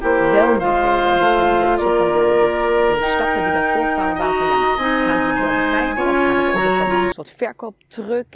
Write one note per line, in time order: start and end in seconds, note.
0.00 0.62 A#3
0.00 0.60 E4
0.00 0.58 G4
0.00 0.59 C5
0.58 1.20 G#3
0.58 2.97 F4
0.58 1.77 C5
0.58 1.76 F5
1.20 1.79 A3
1.76 2.97 A#3
1.76 4.14 A#4
1.76 2.95 D5
2.99 4.77 D#4
2.99 4.17 D#4
2.99 4.18 G5
4.14 4.77 F#4
4.14 5.33 D#5
4.14 4.77 A#5
4.77 5.37 C4
4.77 5.96 D#4
4.77 6.55 G#5
5.35 5.97 G#3
5.35 5.95 C5
5.95 6.53 C#4
5.95 6.55 F4
5.95 7.12 C#5
6.53 7.12 F#3
6.53 6.86 F#4
6.53 7.12 A#5
6.86 7.12 F4